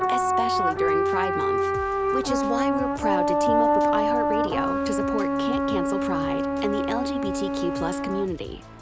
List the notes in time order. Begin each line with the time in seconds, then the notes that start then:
0.00 F#4
0.75 G4
2.25 C#4
3.00 D4
4.52 C#4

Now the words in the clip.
especially during Pride Month. Which is why we're proud to team up with iHeartRadio to support Can't Cancel Pride and the LGBTQ community.